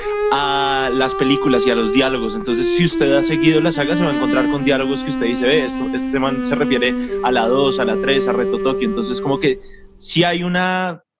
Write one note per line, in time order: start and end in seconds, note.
0.00 0.40 G#4
0.40 2.47 G4
2.47 2.89 F4
2.91 3.74 E4
3.74 4.57 D4
4.57 6.23 C4
6.25 7.08 B3
7.08 9.58 G3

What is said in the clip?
a las películas y a los diálogos. Entonces, si usted ha seguido la saga, se va a encontrar con diálogos que usted dice, ve, esto, este man se refiere a la 2, a la 3, a Reto Tokio. Entonces, como que si hay una